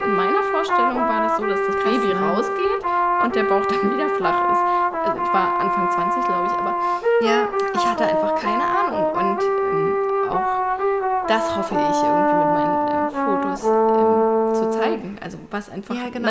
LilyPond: \new Staff \with { instrumentName = "trombone" } { \time 4/4 \tempo 4 = 128 g'4. f'8 e'4 g'4~ | g'2 f'4 g'4~ | g'4 f'4. e'8 f'4~ | f'2. ais'8 gis'8 |
g'8 f'8 dis'4 f'4 dis'8 f'8 | g'2 fis'4 g'8 fis'8 | e'4 d'2. | cis'4 a2. | }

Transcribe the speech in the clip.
In meiner Vorstellung war das so, dass das Krass, Baby ne? rausgeht und der Bauch dann wieder flach ist. Also ich war Anfang 20, glaube ich, aber ja. ich hatte einfach keine Ahnung. Und ähm, auch das hoffe ich irgendwie mit meinen äh, Fotos ähm, zu zeigen. Also was einfach ja, genau.